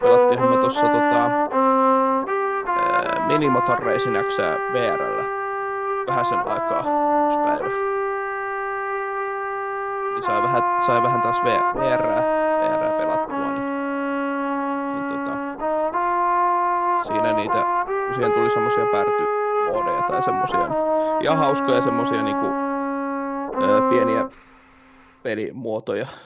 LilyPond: \new Staff \with { instrumentName = "trombone" } { \time 4/4 \tempo 4 = 79 b8 c'8 d'4 c'4 g'8 f'8 | e'8 f'8 g'2. | f'8 e'8 d'4 g'2~ | g'4. f'2 dis'8~ |
dis'4. cis'2~ cis'8~ | cis'8 dis'8 f'4. dis'8 f'8 g'8 | gis'2 f'8 fis'8 f'16 dis'8. | cis'2. c'4 | }